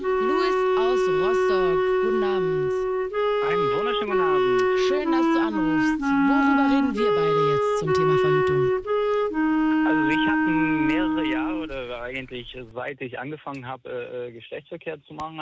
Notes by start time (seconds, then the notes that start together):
0.00 F#4
3.10 G#4
4.07 F#4
5.02 E4
5.49 D#4
5.97 C#4
6.94 G#4
7.84 F#4
8.84 G#4
9.30 D#4